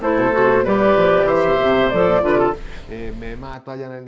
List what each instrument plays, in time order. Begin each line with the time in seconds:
0.00 bassoon A3, clarinet E4, oboe A4, flute C5
0.32 clarinet F#4
0.64 bassoon G3, clarinet G4, oboe B4, flute D5
0.96 bassoon F3
1.23 bassoon E3, oboe C5, flute E5
1.62 bassoon C3
1.89 bassoon F3, clarinet A4, flute D5
2.21 bassoon D3, clarinet F4, oboe B4
2.38 oboe A4